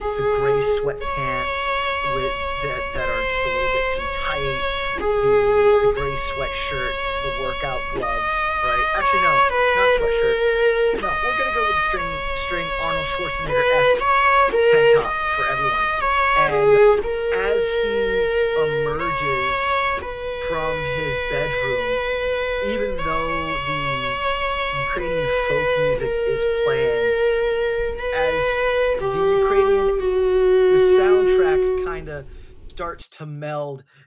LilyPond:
\new Staff \with { instrumentName = "viola" } { \time 4/4 \tempo 4 = 60 gis'4 cis''2 c''4 | cis''4 gis'4 cis''2 | dis''4 cis''8 b'8 ais'4 dis''4 | cis''4. b'8 cis''8 ais'8 dis''4 |
cis''8 gis'8 ais'2 cis''4 | b'2. cis''4~ | cis''4 b'4 ais'2 | b'4 g'4 fis'2 | }